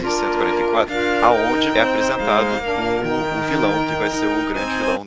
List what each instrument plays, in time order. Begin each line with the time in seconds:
0.00 cello A#3, saxophone D4, clarinet F4, violin A#4
0.88 cello D4, saxophone F4, clarinet A#4, violin F5
1.30 cello D#4, saxophone D#4, violin G5
1.73 cello C4, clarinet C5
2.18 cello G#3, violin F5
2.58 cello A#3, saxophone D4
2.64 clarinet A#4
3.03 cello D#3, saxophone D#4, violin G5
4.12 cello D#4
4.54 cello C4, clarinet C5, violin G#5